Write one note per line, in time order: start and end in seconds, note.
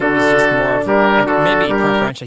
0.00 0.85 D3
0.00 2.07 D4
0.00 0.84 F#4
0.00 0.84 A4
0.85 1.25 G3
0.85 1.25 G4
0.85 1.26 A#4
1.25 1.67 D3
1.25 1.68 F#4
1.25 1.69 A4
1.67 2.10 G3
1.67 2.10 G4
1.67 2.10 A#4